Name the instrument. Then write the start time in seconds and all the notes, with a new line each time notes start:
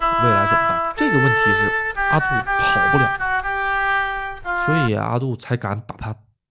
oboe
0.00 E4
0.96 A4
1.95 G4
2.18 F#4
2.45 G4
3.18 F#4
3.42 G4
4.44 F4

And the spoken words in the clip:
未来怎么办？这个问题是阿杜跑不了的。所以阿杜才敢把它